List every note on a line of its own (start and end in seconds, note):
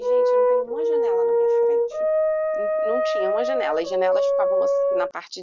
0.00 0.64 B4
0.67 1.91 A#4
1.91 3.82 D#5
3.83 5.11 C#5